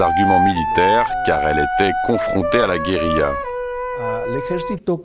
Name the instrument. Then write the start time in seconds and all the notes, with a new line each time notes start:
flute
0.00 G5
0.54 A5
1.07 F#5
2.11 E5
2.40 D5
2.65 C#5
2.94 D5
3.19 C#5
3.43 B4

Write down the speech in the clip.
arguments militaires car elle était confrontée à la guérilla.